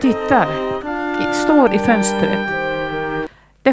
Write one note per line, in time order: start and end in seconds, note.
0.00 0.81 C4
0.00 0.82 D#4
0.00 0.41 A4
0.00 0.84 D#5
0.44 0.85 G4
0.81 1.63 D4
0.81 2.46 D4
0.81 1.66 F4
0.81 1.65 F5
1.65 2.47 G3
1.65 2.48 A#4
1.65 3.27 G5
2.46 3.27 D#3
2.46 3.27 G4
2.46 2.89 C5
2.89 3.27 A#4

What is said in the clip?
tittar, står i fönstret, det